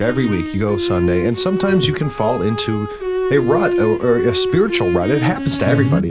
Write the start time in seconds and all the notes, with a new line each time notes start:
0.00 D#4
0.68 F4
1.33 F#4
2.00 G#4
3.00 F#4
3.33 F4
4.00 F#4
4.68 F4
5.01 D#4
5.34 C#4